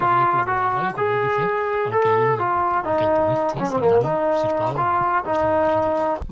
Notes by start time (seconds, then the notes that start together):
0.00 F4
0.46 F#4
0.97 G#4
1.92 A4
2.38 F4
2.84 D#4
3.58 C#4
3.70 C4
3.80 A#3
4.03 D#4
4.76 F4
5.24 D#4